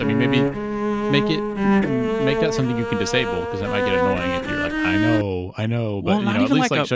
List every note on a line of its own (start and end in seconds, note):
0.00 0.52 C#3
0.53 1.56 G#3
1.56 1.82 G3
1.85 2.62 A3
2.62 3.65 A#3
3.65 4.17 B3
4.18 4.44 C4
4.45 4.70 D4
4.70 5.21 D#4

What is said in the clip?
I mean, maybe make it make that something you can disable because that might get annoying if you're like, I know, I know, but Well, you know, at least like like a- show